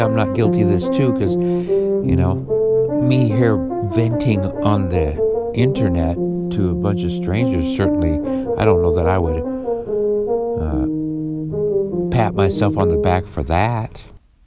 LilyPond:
\new Staff \with { instrumentName = "tuba" } { \time 4/4 \tempo 4 = 146 c'4 f4 c'4 f4 | g4 c4 a4 d'4 | c'4 f'8 e'8 d'8 cis'8 d'8 c'8 | ais8 a8 ais8 g8 c'4 f4~ |
f2 c'4 d'4 | c'8 ais8 a4 ais8 b8 c'8 ais8 | gis4 ais4 dis2 | gis8 g8 f4 g8 dis8 gis4 | }